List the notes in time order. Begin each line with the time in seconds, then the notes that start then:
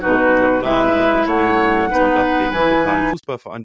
0.00 B2 D#4 F#4 B4
0.64 G#3 E4 B4 E5
1.26 A3 C#5 F#5
1.89 B3 D#4 B4
2.51 E3 E4 G#5
2.82 D#4